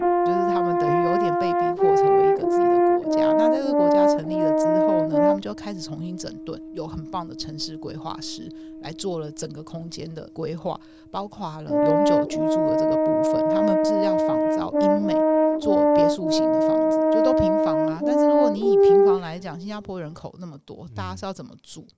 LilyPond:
\new Staff \with { instrumentName = "horn" } { \time 4/4 \tempo 4 = 100 f'2. g'4 | f'4 dis'4 d'4 dis'4~ | dis'8 d'8 dis'2.~ | dis'1~ |
dis'2.~ dis'8 d'8~ | d'8 dis'2.~ dis'8~ | dis'8 d'8 dis'4 d'4 dis'4~ | dis'2 d'4 g'4 | }